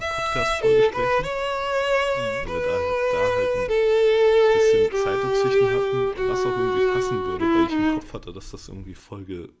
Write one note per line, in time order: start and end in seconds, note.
0.00 0.61 E5
0.61 0.92 A4
0.93 1.23 B4
1.23 2.46 C#5
2.47 3.68 B4
3.68 4.90 A4
4.91 6.13 G4
6.17 7.39 F#4
7.39 7.69 E4
7.69 8.00 D#4